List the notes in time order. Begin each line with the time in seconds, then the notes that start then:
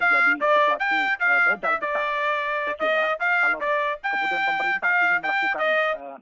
0.00 F5
0.40 D5
0.79 G5
1.19 F5
1.63 E5
1.80 D5
2.79 D#5
3.19 F5
3.60 D5
4.03 G5
4.82 F5
5.23 G5
5.58 D#5